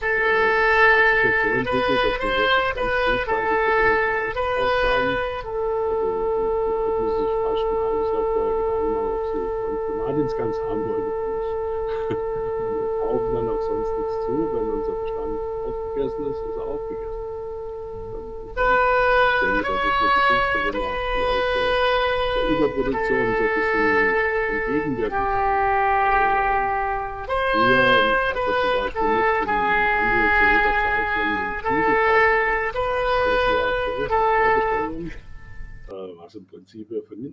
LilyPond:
\new Staff \with { instrumentName = "oboe" } { \time 4/4 \tempo 4 = 55 a'4. b'8 c''8 b'8 a'4 | b'4 a'2.~ | a'1~ | a'1~ |
a'4 b'4 cis''4 b'4~ | b'4 a'2 g'4~ | g'4 c''4 b'8 a'8 gis'4~ | gis'4 a'4 b'4~ b'16 a'8. | }